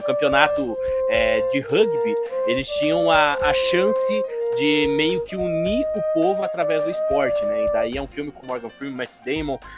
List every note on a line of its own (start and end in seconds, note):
0.00 0.66 D5
0.67 1.63 C5
1.63 2.29 A#4
2.29 2.62 C5
2.67 3.31 D5
3.31 4.28 C5
4.28 5.27 A#4
5.29 6.59 D#5
6.59 6.92 D5
6.92 7.24 D#5
7.24 7.90 D5